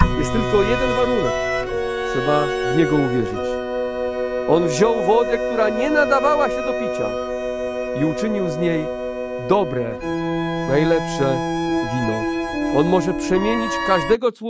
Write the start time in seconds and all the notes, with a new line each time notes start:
0.00 B2 F#4 B4 D#5
0.84 B3
1.23 E5
1.65 A#3 C#5 F#5
3.33 B3 B4 D#5
9.99 E3 E4 G#5
11.67 E4
12.52 D4
13.31 C#4 C#5 A#5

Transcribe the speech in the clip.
Jest tylko jeden warunek. Trzeba w Niego uwierzyć. On wziął wodę, która nie nadawała się do picia i uczynił z niej dobre, najlepsze wino. On może przemienić każdego